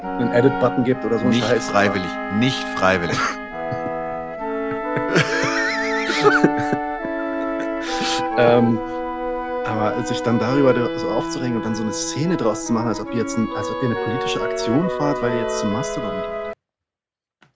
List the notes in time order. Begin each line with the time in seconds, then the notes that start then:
0.00 F#3 C#4 A#4 F#5
0.87 G#3 C4 G#4 D#5
3.48 E3 B3 E5
4.36 A3 C#4 A4
4.80 B3 D4
5.25 C#4 E4
5.66 A3 C#4
6.12 D4 F#5
6.98 C#4 E4 E5
7.84 B3 B4 G5
8.29 A3 C#5
8.52 B4
8.72 B3 F#5
9.60 D#4
10.44 E3 E4 G#5
12.22 E4
12.63 D#4
13.03 C#4 C#5
13.48 B3
13.92 A#3 F#4 F#5
14.38 E5
14.80 B3 B4 D#5
15.25 A3
15.66 G#3 G#4 E5